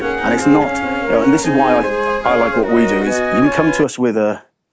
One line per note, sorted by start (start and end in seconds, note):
0.00 0.21 A#3
0.00 0.18 C#4
0.00 1.03 G#4
0.00 0.40 F#5
0.18 0.41 C4
0.18 0.38 D#4
0.40 0.62 G#3
0.40 0.61 C4
0.40 1.21 F5
0.62 0.82 C#4
0.62 1.42 C#4
0.83 1.02 C4
1.02 1.42 A#3
1.02 1.43 A#4
1.22 1.42 F#5
1.42 1.83 C4
1.42 1.83 D#4
1.42 1.82 G#4
1.42 2.23 G#5
1.82 2.23 G#3
1.82 2.63 G#4
1.82 2.23 C5
2.23 3.04 C#4
2.23 2.52 C#5
2.23 2.63 F5
2.52 2.62 C5
2.62 3.44 F#4
2.62 3.03 A#4
2.62 3.05 D#5
3.04 3.43 B3
3.04 3.45 D#5
3.04 3.84 G#5
3.43 3.84 C#4
3.43 3.84 F4
3.43 3.65 C#5
3.66 3.84 B4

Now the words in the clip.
and it's not, you know, and this is why I I like what we do is you can come to us with a